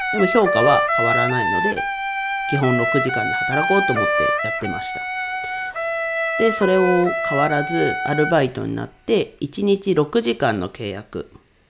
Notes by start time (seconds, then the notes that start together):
0.00 F#5
0.18 E5
0.45 D5
0.88 E5
1.29 A5
1.76 G5
2.62 E5
3.08 F#5
3.52 G5
3.95 D5
4.38 E5
4.63 F#5
5.74 E5
6.60 B4
7.05 E5
7.49 F#5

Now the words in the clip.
でも評価は変わらないので、基本6時間で働こうと思ってやってました。で、それを変わらずアルバイトになって、1日6時間の契約